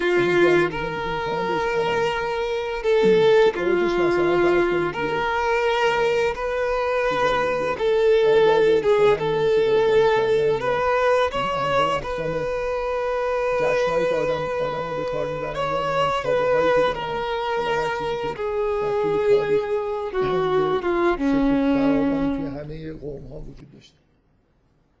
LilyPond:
\new Staff \with { instrumentName = "violin" } { \time 4/4 \tempo 4 = 85 f'4 ais'2. | a'4 f'2 ais'4~ | ais'4 b'2 a'4~ | a'8 gis'8 a'2 b'4 |
cis''4 b'2.~ | b'2 cis''4 b'4 | ais'2 gis'2~ | gis'8 fis'4 f'8 cis'2 | }